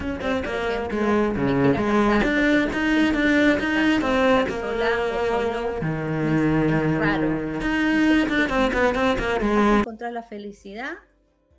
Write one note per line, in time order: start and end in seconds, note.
0.00 0.20 C#4
0.21 0.43 C4
0.45 0.90 A#3
0.90 1.35 G#3
1.36 1.76 C#3
1.76 2.21 G#3
2.23 2.67 D4
2.72 3.14 D#4
3.14 3.58 D4
3.59 4.01 D#4
4.01 4.46 C4
4.48 5.81 A#3
5.81 7.60 D#3
7.60 8.28 D#4
8.28 8.49 D4
8.49 8.71 C4
8.73 8.94 B3
8.94 9.17 C4
9.18 9.40 A#3
9.40 9.84 G#3